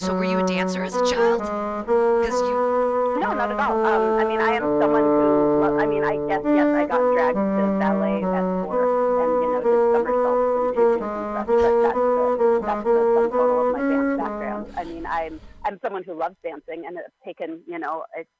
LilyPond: \new Staff \with { instrumentName = "bassoon" } { \time 4/4 \tempo 4 = 131 fis2 b8 ais8 gis4 | ais4 b2 gis4 | a2 d2~ | d2 d'4 b4 |
g2 fis4 b4~ | b4 ais4 b4. ais8 | gis4 ais4 b4 ais8 gis8 | ais4 b4 cis'4 gis4 | }